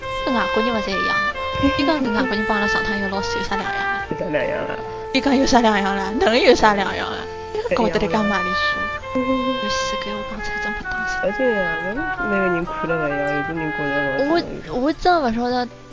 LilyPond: \new Staff \with { instrumentName = "oboe" } { \time 4/4 \tempo 4 = 133 c''2 d''4 c''4~ | c''8 ais'8 a'2 ais'8. a'16 | g'4 a'2.~ | a'1~ |
a'2 d''2 | c''2. gis'4 | fis'4 gis'4. fis'8 f'4 | dis'8 f'8 g'4 gis'2 | }